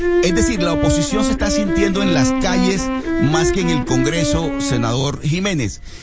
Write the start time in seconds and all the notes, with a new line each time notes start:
0.00 F4
0.27 E4
0.56 D4
1.09 C4
1.40 D4
1.66 E4
1.93 C4
2.46 B3
2.76 C4
3.04 E4
3.31 F4
3.59 B3
3.87 E4
4.14 D4
4.41 C#4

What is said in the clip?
Es decir, la oposición se está sintiendo en las calles más que en el Congreso, senador Jiménez.